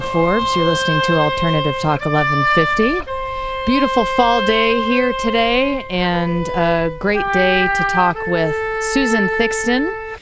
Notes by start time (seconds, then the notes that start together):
0.00 C5
2.00 D5
3.06 C5
6.12 B4
7.13 G4
8.14 A4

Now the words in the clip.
Forbes. You're listening to Alternative Talk 1150. Beautiful fall day here today, and a great day to talk with Susan Thixton,